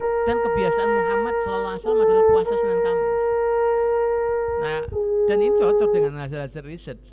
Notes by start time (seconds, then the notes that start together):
0.00 A#4
1.84 A4
2.45 A#4
4.91 G#4